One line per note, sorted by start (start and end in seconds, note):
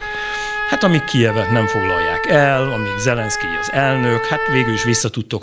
0.00 1.25 G#4
1.26 2.52 A4
2.52 3.16 B4
3.16 3.79 G#4
3.80 5.04 A4